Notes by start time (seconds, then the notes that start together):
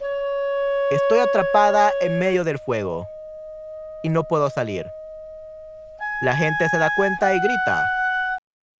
0.00 C#5
2.39 D#5
5.99 G#5
7.19 F#5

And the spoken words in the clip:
Estoy atrapada en medio del fuego y no puedo salir. La gente se da cuenta y grita.